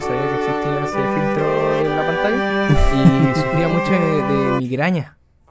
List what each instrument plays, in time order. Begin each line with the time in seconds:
0.00 cello D4, saxophone F#4, violin A4, flute D5
0.91 cello G3, saxophone G4, violin B4
1.38 cello A3, violin C5
1.83 cello B3, violin D5, flute G5
2.31 cello G3
2.75 cello C4, flute E5
3.22 violin C5
3.67 cello G3, flute D5
4.16 violin B4
4.39 saxophone F4